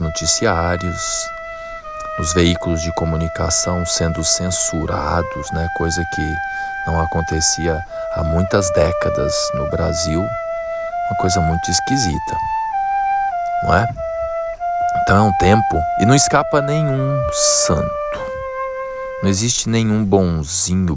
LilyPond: \new Staff \with { instrumentName = "flute" } { \time 4/4 \tempo 4 = 99 e''2. dis''4 | e''1 | c''4 g''2.~ | g''4 e''4 d''2 |
e''2 f''4 g''4 | a''4 g''4 f''4 e''4 | f''4 g''4 f''4 e''4 | d''2 c''2 | }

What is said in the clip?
noticiários, nos veículos de comunicação sendo censurados, né? Coisa que não acontecia há muitas décadas no Brasil. Uma coisa muito esquisita. Não é? Então é um tempo e não escapa nenhum santo. Não existe nenhum bonzinho,